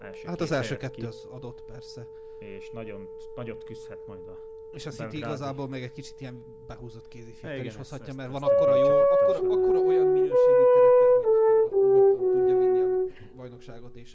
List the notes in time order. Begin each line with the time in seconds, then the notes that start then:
0.00 A4
8.42 C#5
9.38 F#4
10.30 B4
11.23 A4
11.72 G4
12.17 F#4